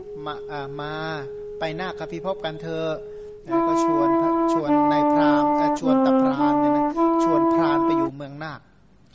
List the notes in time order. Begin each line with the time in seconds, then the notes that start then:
0.00 G#4
3.45 E4
4.63 D4
5.80 C4
6.35 D4
6.92 E4